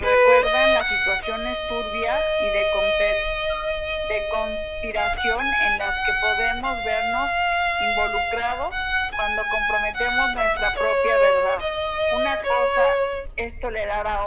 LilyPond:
\new Staff \with { instrumentName = "violin" } { \time 4/4 \tempo 4 = 145 b'4 dis''4 fis''4 dis''4~ | dis''1~ | dis''1 | f''8 fis''8 gis''4 fis''2 |
f''1~ | f''4 fis''4 gis''2 | fis''4 e''8 fis''8 cis''2 | dis''2 cis''2 | }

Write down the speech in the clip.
recuerdan las situaciones turbias y de, de conspiración en las que podemos vernos involucrados cuando comprometemos nuestra propia verdad. Una cosa es tolerar a